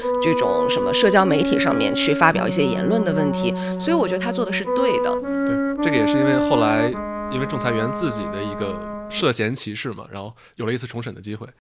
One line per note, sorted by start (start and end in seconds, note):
0.00 1.15 B3
1.18 2.33 C#4
2.33 4.64 F#3
4.64 5.20 B3
5.20 5.76 C#4
5.76 6.91 D4
6.92 9.23 G#3